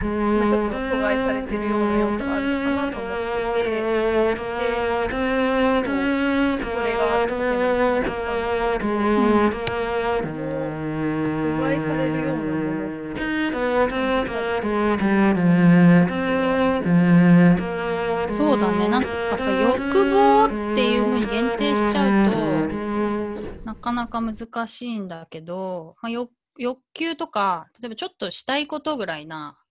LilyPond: \new Staff \with { instrumentName = "cello" } { \time 4/4 \tempo 4 = 82 gis4 c'4 gis4 cis'4 | ais4 a4 ais4 c'4 | cis'4 ais4 b4 ais4 | gis4 ais4 dis2~ |
dis2 dis'8 b8 c'8 ais8 | gis8 g8 f4 c'4 f4 | ais4 gis4 ais8 c'8 cis'4 | gis4 ais8 gis8 g8 dis8 gis4 | }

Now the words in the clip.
まあ、ちょっと阻害されてるような要素があるのかなと思っててでそうそれがちょっとテーマにつながったんだけどうん。その阻害されるようなものって感じたりするのかな？どっちはどう？そうだね。なんかさ欲望っていうふうに限定しちゃうとうん。なかなか難しいんだけど、まあ、欲欲求とか例えばちょっとしたいことぐらいな